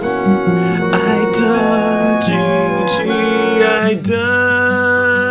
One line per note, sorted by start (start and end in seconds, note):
0.00 0.76 A#3
0.00 0.80 C#4
0.00 0.78 F#4
0.00 1.53 F#5
0.78 1.53 F#3
0.78 2.31 F#4
0.78 1.54 A#4
1.53 2.27 B3
1.53 2.31 D#5
1.53 3.05 G#5
2.27 3.02 C#4
2.27 3.04 F4
2.27 2.68 C#5
2.68 3.06 B4
3.02 3.78 F#3
3.02 3.79 C#4
3.02 3.79 A#4
3.08 3.79 F#5